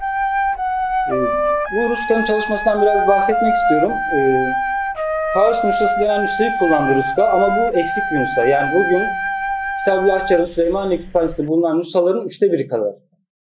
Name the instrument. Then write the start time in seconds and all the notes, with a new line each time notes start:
flute
0.00 G5
0.56 F#5
1.10 D5
1.65 G#5
2.76 G5
3.30 F5
3.87 G5
4.95 D#5
5.49 F5
6.07 G5
7.15 F5
7.73 G5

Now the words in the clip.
E, bu Ruska'nın çalışmasından biraz bahsetmek istiyorum. E, Paris nüshası denen nüshayı kullandı Ruska ama bu eksik bir nüsha. Yani bugün Kitab-ı Ahçar'ın Süleymaniye Kütüphanesi'nde bulunan nüshaların üçte biri kadar.